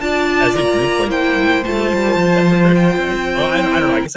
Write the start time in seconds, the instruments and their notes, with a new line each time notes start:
0.00 cello D4, viola F4, violin D5 A5
0.55 cello A#3, violin A#5
1.09 viola E4, violin C5 G5
1.63 cello A3, viola F4, violin A5
1.93 cello G3
2.15 cello F3
2.75 violin G5
2.97 cello C4
3.51 viola E4
3.79 violin A#4